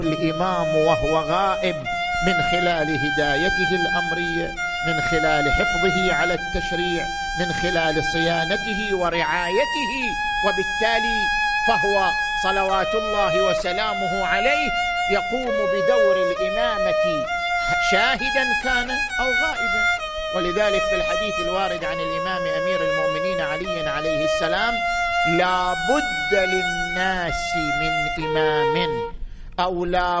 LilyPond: \new Staff \with { instrumentName = "violin" } { \time 4/4 \tempo 4 = 66 dis''2 f''4 g''4~ | g''4 f''2 g''4~ | g''2 ais''4 gis''4~ | gis''2 dis''4 f''4~ |
f''4 cis''4 dis''4 f''4 | gis''8 fis''16 gis''16 fis''8 f''8 dis''2 | cis''2 dis''4 f''4 | fis''2 f''4 ais'4 | }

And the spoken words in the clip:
الإمام وهو غائب من خلال هدايته الامريه من خلال حفظه على التشريع من خلال صيانته ورعايته وبالتالي فهو صلوات الله وسلامه عليه يقوم بدور الإمامة شاهدا كان أو غائبا. ولذلك في الحديث الوارد عن الإمام أمير المؤمنين علي عليه السلام لا بد للناس من إمام أو لا